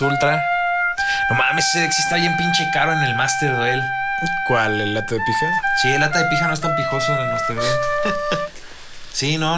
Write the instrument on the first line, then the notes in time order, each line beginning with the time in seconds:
trumpet
0.00 F5
0.96 G5
5.16 A5
5.62 G5
6.10 F5
6.61 E5
7.56 D5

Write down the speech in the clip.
ultra. No mames, ese deck sí está bien pinche caro en el Master Duel. ¿Cuál? ¿El lata de pija? Sí, el lata de pija no es tan pijoso en el Master Duel. Sí, no,